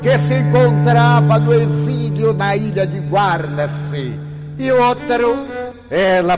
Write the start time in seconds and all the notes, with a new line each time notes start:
0.00 D3
4.98 D4
5.21 C#4
5.47 B3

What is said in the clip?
que se encontrava no exílio na ilha de Guarnacy, e outro ela